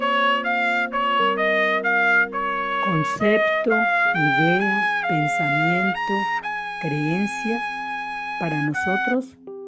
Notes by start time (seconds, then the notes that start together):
0.00 C#5
0.44 F5
0.92 C#5
1.36 D#5
1.83 F5
2.32 C#5
3.19 D#5
3.69 F5
4.14 G5
4.60 G#5
5.03 F5
5.94 A#5
6.42 G#5
8.73 F#5